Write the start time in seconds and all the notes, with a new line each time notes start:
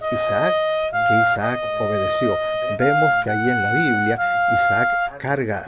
0.00 D#5
0.92 F5
1.39 D#5
2.78 F5
3.25 F#5
4.16 F5